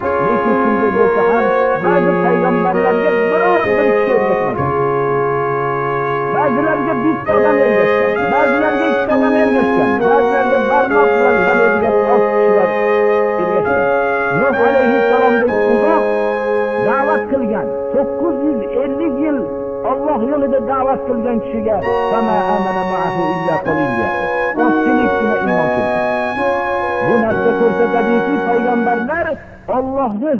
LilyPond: <<
  \new Staff \with { instrumentName = "trumpet" } { \time 4/4 \tempo 4 = 66 cis''2. dis''4~ | dis''4 cis''2. | dis''4 f''8 fis''8 gis''4 fis''4 | f''4 dis''2 f''4 |
g''4 gis''2 f''4~ | f''1 | ais''2 gis''4 fis''4 | gis''2 fis''2 | }
  \new Staff \with { instrumentName = "horn" } { \time 4/4 gis'4 ais'8 c''8 cis''2 | c''4 gis'2. | c''4 cis''4 gis'4 ais'8 c''8 | cis''4 c''2 cis''4~ |
cis''4 c''2 cis''4~ | cis''1~ | cis''2~ cis''8 b'8 ais'4 | dis''4 cis''8 b'8 ais'2 | }
  \new Staff \with { instrumentName = "trombone" } { \time 4/4 f'4. fis'8 gis'4 ais'4 | gis'8 fis'8 f'2. | gis'2 dis'8 f'8 fis'4 | gis'1 |
ais'4 dis'4 gis'2~ | gis'1 | fis'2 f'4 fis'4~ | fis'4 f'4 cis'2 | }
  \new Staff \with { instrumentName = "tuba" } { \time 4/4 cis'8 c'8 ais4 f4 fis4 | gis4 cis2. | gis4 cis'4 c'4 ais4 | gis8 fis8 gis2 cis'4 |
ais4 gis2 cis'4~ | cis'1 | ais8 fis4. cis'4 dis'8 cis'8 | b4 cis'4 fis2 | }
>>